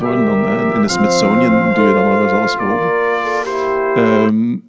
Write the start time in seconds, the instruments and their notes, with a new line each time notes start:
0.00 tuba G3, trombone G4, horn A#4, trumpet E5
0.87 tuba F3, trombone C4, horn C5, trumpet F5
1.74 tuba A3, trombone F4
2.57 tuba A#3, horn A#4, trumpet D5
3.22 horn A4
3.43 trombone E4, horn G4, trumpet C5